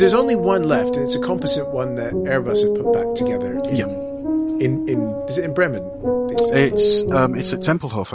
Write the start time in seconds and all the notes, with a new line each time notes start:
0.00 A#3
0.70 B3
1.40 C#4
2.11 F#3
2.46 G#3
2.84 A#3
3.18 B3
3.53 C#4
4.24 D#4
4.93 C#4
6.03 B3
6.33 A#3
6.70 G#3
7.06 F#3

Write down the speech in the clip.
there's only one left, and it's a composite one that Airbus have put back together in Yeah. in in is it in Bremen these days? It's um, it's at Tempelhof,